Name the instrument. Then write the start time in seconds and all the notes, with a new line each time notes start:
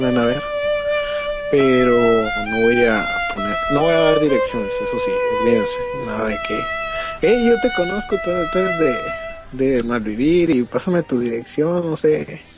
violin
0.00 D5
1.57 E5
2.23 F5
2.45 G5
2.90 F5
3.36 E5
3.80 D5
4.26 C5
4.48 B4
6.28 E5
7.21 F#5
8.10 E5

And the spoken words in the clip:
van a ver pero no voy a poner, no voy a dar direcciones, eso sí, olvídense, nada de que, hey, yo te conozco, tú, tú eres de, de Malvivir y pásame tu dirección, no sé,